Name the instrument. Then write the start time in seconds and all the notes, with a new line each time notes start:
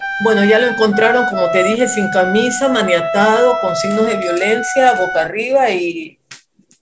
clarinet
0.00 G5
0.90 F#5
1.32 E5
1.77 F#5
2.63 E5
4.39 F#5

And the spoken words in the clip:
Bueno, ya lo encontraron, como te dije, sin camisa, maniatado, con signos de violencia, boca arriba y,